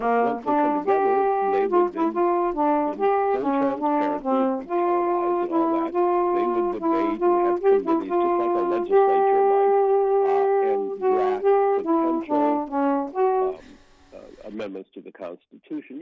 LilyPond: \new Staff \with { instrumentName = "saxophone" } { \time 4/4 \tempo 4 = 142 ais4 d'4 g'2 | f'8 e'8 f'4 d'4 g'4 | cis'4 d'4 c'4 f'4~ | f'4 e'4 f'2 |
e'4 f'4 g'8 e'8 f'4~ | f'4 g'2.~ | g'2 fis'4 g'4 | e'4 d'4 cis'4 fis'4 | }